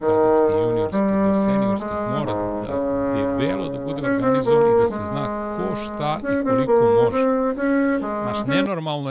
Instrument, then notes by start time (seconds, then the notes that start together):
bassoon
0.00 D#3
0.91 G3
1.79 G#3
2.23 G#2
2.67 C#3
4.01 C#4
4.21 C4
4.44 A#3
4.89 G#3
6.22 C#4
6.44 C4
6.66 A#3
7.11 C4
7.56 C#4
8.01 G#3
8.46 C#4